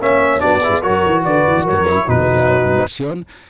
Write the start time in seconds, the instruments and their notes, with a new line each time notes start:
0.00 tuba A#3, trombone C#4, horn C#5, trumpet E5
0.39 tuba B3, trombone D4, horn F#4, trumpet D5
0.62 trombone E4, horn G#4
0.81 tuba F#3, trombone F#4, horn A#4, trumpet C#5
1.05 tuba E3
1.24 tuba D3, horn B4, trumpet D5
1.46 tuba E3
1.63 tuba F#3, horn A#4, trumpet C#5
1.87 trombone E4
2.04 tuba B2, trombone D#4, horn F#4, trumpet B4